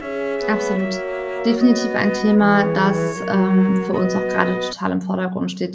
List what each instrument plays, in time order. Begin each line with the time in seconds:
0.00 cello C#4, horn G#4 C#5, trumpet E5
0.40 cello B3
0.78 cello A#3, horn F#4
1.59 cello B3, trumpet D#5
1.98 horn B4
2.38 cello E3, horn G#4, trumpet C#5
3.15 cello F#3, horn F#4 A#4
3.94 cello B3, horn B4, trumpet D#5